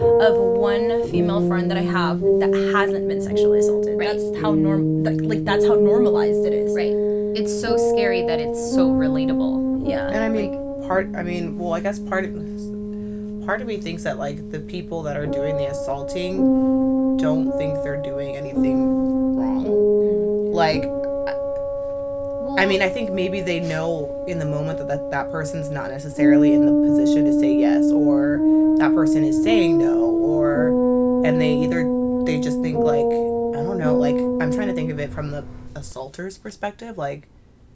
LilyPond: \new Staff \with { instrumentName = "tuba" } { \time 4/4 \tempo 4 = 55 ais4 f4 g4 gis4 | dis4 gis2 ais4 | c'4 cis'4 gis2~ | gis2 cis'4 c'4 |
cis'4 c'4 gis4 cis'4~ | cis'1 | d'2 dis'4 e'4 | b2 ais4 b4 | }